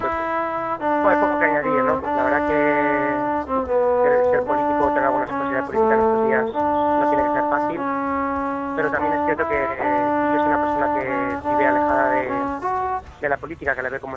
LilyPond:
\new Staff \with { instrumentName = "trombone" } { \time 4/4 \tempo 4 = 147 e'2 d'2 | c'4 d'2.~ | d'8 c'8 b2 d'4~ | d'4 cis'4 a2 |
d'2. cis'4~ | cis'2 d'4 e'4 | d'2. cis'4 | d'2 cis'4 fis'4 | }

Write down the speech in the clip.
Pepe. Hay poco que añadir, ¿no? La verdad que ser, ser político o tener alguna responsabilidad política en estos días no tiene que ser fácil, pero también es cierto que y yo soy una persona que vive alejada de, de la política, que la ve como